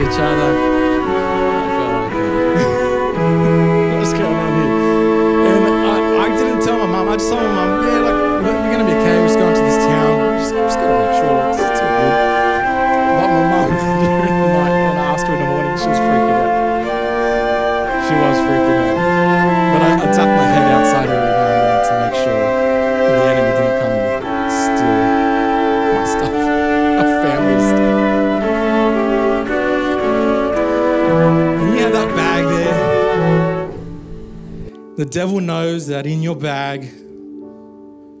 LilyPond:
<<
  \new Staff \with { instrumentName = "flute" } { \time 4/4 \tempo 4 = 57 b'4 a'4 b'2 | cis''2. d''4 | e''2 f''4 g''4~ | g''4 a''2 f''4 |
g''2 a''4 g''4 | f''4 e''2 g''4~ | g''4 fis''4 e''2 | d''2 cis''4 d''8 cis''8 | }
  \new Staff \with { instrumentName = "violin" } { \time 4/4 fis'2 e'8 fis'8 gis'4 | a'2.~ a'8 gis'8 | a'2. d''4 | c''1 |
d''4 c''2 b'8 cis''8 | d''4 c''2 a'4~ | a'2 b'4 a'8 g'8 | fis'4 e'4. fis'16 gis'16 a'4 | }
  \new Staff \with { instrumentName = "cello" } { \time 4/4 dis'4 cis'4 b4 e'4~ | e'2. d'4 | cis'2 c'4 f'4 | e'4 f'2.~ |
f'4 e'4 f'8 e'8 d'4 | g'2. e'4~ | e'4 d'2 cis'4 | d'8 cis'8 b4 a8 cis'8 fis'4 | }
  \new Staff \with { instrumentName = "double bass" } { \time 4/4 b4 fis4 gis4 e4 | a2. b4 | a2. ais4 | c'4 f2 a4 |
ais4 c'4 f4 g8 a8 | b4 c'2 cis'4~ | cis'4 d'4 g4 a4 | b8 a8 gis8 e8 a8 gis8 fis8 e8 | }
>>